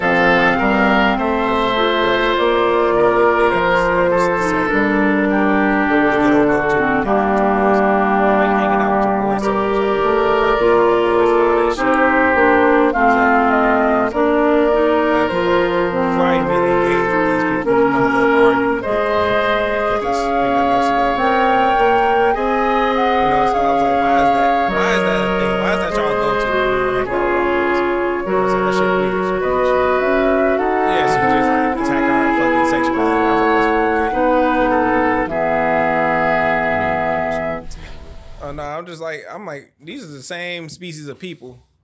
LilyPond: <<
  \new Staff \with { instrumentName = "flute" } { \time 4/4 \tempo 4 = 51 f''4 e''4 d''4 c''4 | ais'4 a'4 g'2 | d''2 c''4 f''8 dis''8 | d''4 c''2 ais'4 |
dis''4 f''4 g''4 gis''8 fis''8 | f''4 dis''2 cis''4~ | cis''4 dis''8 e''8 fis''4 gis''4 | fis''2 e''2 | }
  \new Staff \with { instrumentName = "oboe" } { \time 4/4 a'8 ais'8 c''4. ais'4 a'8~ | a'8 g'4 fis'8 d'2 | ais'4. a'8 g'4 f'4 | ais'2 a'4 ais'4 |
c''4 cis''2 dis''4 | cis''2 c''4 gis'4 | ais'4 b'4 a'4 gis'4 | cis''4 b'8 a'8 gis'2 | }
  \new Staff \with { instrumentName = "clarinet" } { \time 4/4 c'4. f'2~ f'16 dis'16 | d'4.~ d'16 c'16 ais2 | g'4 f'4 dis'8 d'8 c'4 | d'8 dis'8 f'8 c'8 f'8 dis'8 cis'4 |
gis'2 ais'4 gis'4~ | gis'4 ais'4 gis'8 fis'8 f'4 | fis'2~ fis'8 dis'8 e'4~ | e'4 dis'4 b2 | }
  \new Staff \with { instrumentName = "bassoon" } { \time 4/4 f8 g8 a4 ais4 f4 | g4 d4 g2~ | g8 a8 ais4 c'8 ais8 a4 | ais4 f2 ais4 |
gis4 cis'4 c'8 ais8 c'4 | cis'4 fis4 gis4 cis4 | fis4 b8 cis'8 dis'8 c'8 cis'8 b8 | a4 b4 e2 | }
>>